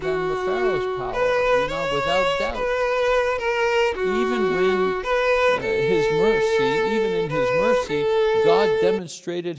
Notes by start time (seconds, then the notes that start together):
0.01 F#4
1.13 B4
1.68 C#5
2.54 B4
3.38 A#4
3.95 F#4
5.03 B4
5.61 A4
7.29 B4
7.88 A4